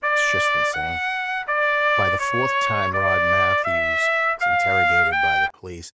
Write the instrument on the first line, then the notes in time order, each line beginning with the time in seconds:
trumpet
0.02 D5
0.73 F#5
1.47 D5
2.19 C#5
2.92 D5
3.64 E5
4.40 F5
5.12 G5